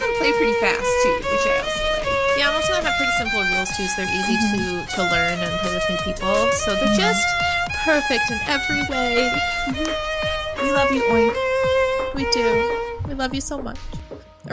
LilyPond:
\new Staff \with { instrumentName = "violin" } { \time 4/4 \tempo 4 = 148 ais'2 b'4 cis''4 | dis''4 cis''4 dis''4 f''4 | g''4 gis''2. | fis''16 f''4 dis''2 cis''8.~ |
cis''16 dis''4 f''4.~ f''16 gis''4~ | gis''4 fis''4 f''2 | dis''2 cis''4 ais'4 | c''2 ais'2 | }